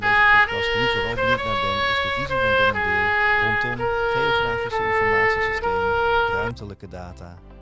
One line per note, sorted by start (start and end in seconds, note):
0.01 0.47 G#4
0.47 1.16 A#4
1.16 1.37 C5
1.37 2.28 C#5
2.29 2.73 C5
2.73 3.76 G#4
3.78 4.70 A#4
4.71 5.62 A4
5.62 6.51 A#4